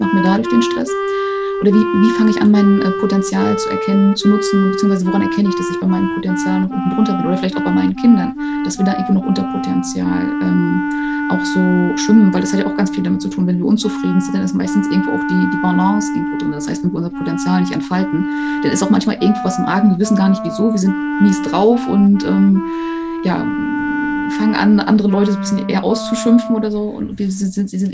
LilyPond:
\new Staff \with { instrumentName = "clarinet" } { \time 4/4 \tempo 4 = 72 e'8 f'8 g'4 f'4 g'4 | a'4 g'4 e'8 f'8 e'8 d'8 | c'4 d'8 c'8 d'8 b8 c'4 | d'1~ |
d'8 cis'4 d'2~ d'8~ | d'8 cis'4 d'4. b4 | a4 d'4 c'8 d'8 e'4 | d'2 g4 a4 | }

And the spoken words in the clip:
mache mir dadurch den Stress? Oder wie, wie fange ich an, mein äh, Potenzial zu erkennen, zu nutzen, beziehungsweise woran erkenne ich, dass ich bei meinem Potenzial noch unten drunter bin oder vielleicht auch bei meinen Kindern, dass wir da irgendwo noch unter Potenzial ähm, auch so schwimmen, weil das hat ja auch ganz viel damit zu tun, wenn wir unzufrieden sind, dann ist meistens irgendwo auch die, die Balance irgendwo drin. Das heißt, wenn wir unser Potenzial nicht entfalten, dann ist auch manchmal irgendwo was im Argen, wir wissen gar nicht wieso, wir sind mies drauf und ähm, ja, fangen an, andere Leute ein bisschen eher auszuschimpfen oder so und wir sind, sie sind